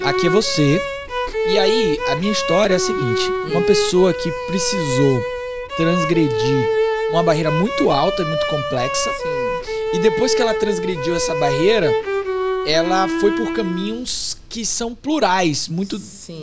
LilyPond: \new Staff \with { instrumentName = "violin" } { \time 4/4 \tempo 4 = 137 fis'4 cis''4. b'8 a'4~ | a'8 b'8 cis''4 fis'2 | gis'4 b'2.~ | b'4 cis''4 a'2~ |
a'4 b'8 cis''8 d''2 | cis''4 b'4 a'2~ | a'4 b'2 a'8 g'8 | fis'4 e'2. | }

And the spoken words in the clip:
Aqui é você. E aí, a minha história é a seguinte: Hum. uma pessoa que precisou transgredir uma barreira muito alta e muito complexa, Sim. e depois que ela transgrediu essa barreira, ela foi por caminhos que são plurais, muito Sim.